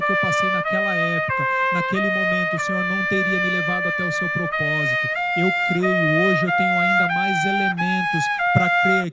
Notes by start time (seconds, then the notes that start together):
0.00 D5
0.64 D#5
1.29 C5
1.94 D#5
2.58 D5
4.51 D#5
5.15 F5
5.82 D#5
6.47 F5
7.09 G5
7.77 G#5
8.39 F5